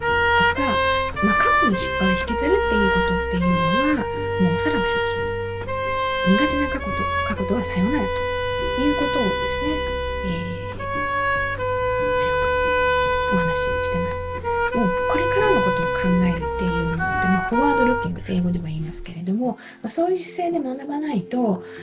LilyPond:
\new Staff \with { instrumentName = "oboe" } { \time 4/4 \tempo 4 = 106 ais'4 c''4 d''4 c''4 | ais'2 c''4 ais'4~ | ais'2 c''2 | cis''4 b'2.~ |
b'2. cis''4~ | cis''8 b'2.~ b'8~ | b'4. ais'8 b'2~ | b'4 ais'4 fis'4 ais'4 | }